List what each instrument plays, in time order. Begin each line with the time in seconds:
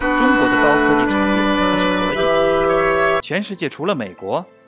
0.00 bassoon B3, clarinet D4, oboe F#4, flute B4
0.55 bassoon A3
1.06 bassoon G3, oboe B4, flute D5
1.58 bassoon F#3
2.14 bassoon E3, clarinet G4, flute E5
2.68 oboe C#5